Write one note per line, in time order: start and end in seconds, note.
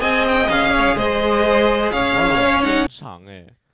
0.00 0.48 C4
0.00 2.40 G#4
0.00 0.70 D#5
0.00 0.24 G#5
0.28 0.49 G5
0.48 0.95 C#4
0.48 0.97 F5
0.70 0.95 C#5
0.95 1.91 G#3
0.95 1.92 C5
0.95 1.91 D#5
1.91 2.87 C#4
1.91 2.87 C#5
1.91 2.63 F5
2.42 2.63 C#4
2.63 2.87 D#4
2.63 2.87 F#5